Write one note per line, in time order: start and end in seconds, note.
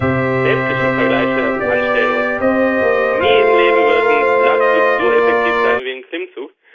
0.00 0.78 C3
0.00 3.19 G4
0.00 1.59 C5
0.00 1.59 E5
0.79 1.59 C4
1.59 2.40 B3
1.59 2.39 D5
2.40 2.80 C4
2.40 4.00 C5
2.40 3.20 D#5
2.81 3.21 A#3
3.19 5.00 A3
3.19 5.79 F4
3.19 4.60 F5
4.00 4.19 A#4
4.19 4.99 C5
4.60 4.99 D#5
4.99 5.79 A#3
4.99 5.79 A#4
4.99 5.79 D5